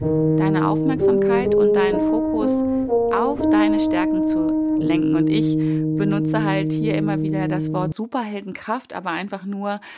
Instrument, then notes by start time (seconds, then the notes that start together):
tuba
0.00 D#3
0.99 G3
1.43 G#3
1.92 D#4
2.40 C4
2.88 A#3
3.39 D#4
4.78 D#3